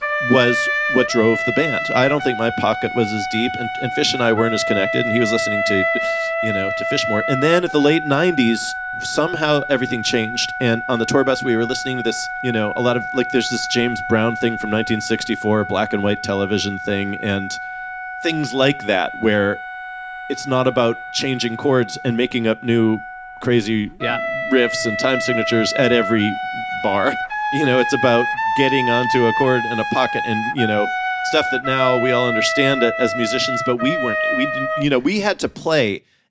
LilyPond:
\new Staff \with { instrumentName = "trumpet" } { \time 4/4 \tempo 4 = 55 d''4 e''4 fis''2 | e''2. fis''4~ | fis''1~ | fis''1~ |
fis''1~ | fis''2 e''2 | fis''4 gis''4 a''4 gis''4 | fis''4 e''2 dis''4 | }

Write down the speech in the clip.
was what drove the band. I don't think my pocket was as deep and, and fish and i weren't as connected and he was listening to you know to fish more. And then at the late 90s somehow everything changed and on the tour bus we were listening to this you know a lot of like there's this james brown thing from 1964 black and white television thing and things like that where it's not about changing chords and making up new crazy Yeah. riffs and time signatures at every bar. You know, it's about getting onto a chord and a pocket and, you know, stuff that now we all understand it as musicians, but we weren't, we didn't, you know, we had to play.